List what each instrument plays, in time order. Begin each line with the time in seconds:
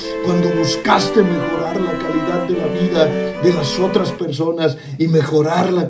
0.00 cello A3, viola E4, violin A4 C5
0.82 cello B3, viola D4, violin G4 D5
1.27 violin F4
1.64 viola C4, cello C4, violin E4 E5
2.50 cello F#3, violin A4 D5
3.34 cello G#3, viola B3, violin B4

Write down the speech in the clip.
cuando buscaste mejorar la calidad de la vida de las otras personas y mejorar la